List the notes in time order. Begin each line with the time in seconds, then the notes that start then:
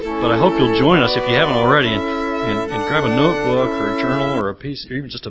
0.00 A3 C#4 E4 A4
0.88 B3 F#4 B4 D5
1.78 C#4 E4 A4 E5
2.67 D4 F#5
3.56 C#4 E4 E5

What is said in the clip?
but I hope you'll join us if you haven't already and, and, and grab a notebook or a journal or a piece, or even just a